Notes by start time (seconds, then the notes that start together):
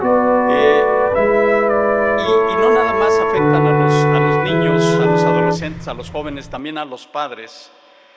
0.00 B3 F#4 B4 D5
0.57 A3
1.14 G#3 E4 E5
1.68 D5
2.24 A3 A4 C#5
3.35 D3 F#4 B4
4.46 E3 E4 G#4
5.03 D4